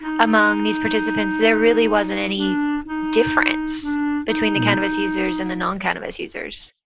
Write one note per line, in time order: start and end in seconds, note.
0.00 2.35 D#4
2.35 2.82 D4
2.85 3.79 D#4
3.79 4.25 D4
4.25 5.66 D#4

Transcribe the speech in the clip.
among these participants, there really wasn't any difference between the mm-hmm. cannabis users and the non-cannabis users.